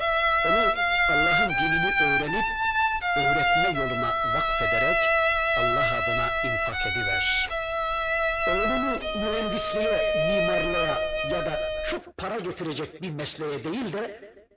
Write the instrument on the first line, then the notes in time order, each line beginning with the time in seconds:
violin
0.00 E5
0.75 F5
1.48 G5
2.26 A5
3.00 F5
3.74 E5
6.72 F#5
7.49 E5
9.01 D#5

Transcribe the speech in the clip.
Onu Allah'ın dinini öğrenip öğretme yoluna vakfederek Allah adına infak ediver. Oğlunu mühendisliğe, mimarlığa ya da çok para getirecek bir mesleğe değil de